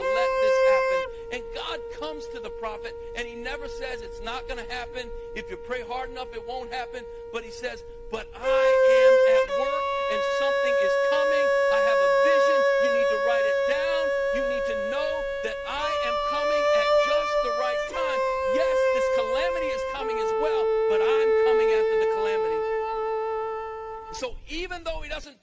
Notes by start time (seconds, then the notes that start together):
0.00 C5
1.05 A#4
8.42 C5
9.48 C#5
15.78 D5
17.92 C5
19.98 A4